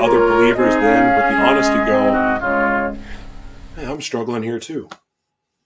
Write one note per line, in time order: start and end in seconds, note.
0.00 0.55 A#3
0.00 0.56 F4
0.00 0.56 A#4
0.00 0.53 C#5
0.53 0.83 C4
0.53 1.08 D#4
0.53 2.12 G#4
0.53 0.79 D#5
0.80 1.35 C#4
0.80 1.33 F5
1.08 1.86 C#4
1.36 1.88 G#3
1.36 2.41 D#5
1.86 2.40 G#2
1.86 2.38 C4
2.12 2.38 F#4
2.40 2.93 C#3
2.40 2.95 G#3
2.40 2.92 F4
2.40 2.94 C#5